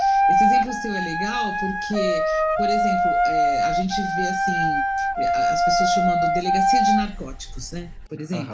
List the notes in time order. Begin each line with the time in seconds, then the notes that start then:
0.00 G5
0.67 G#5
1.93 D#5
2.56 F5
3.89 G5
5.14 F5
6.43 G5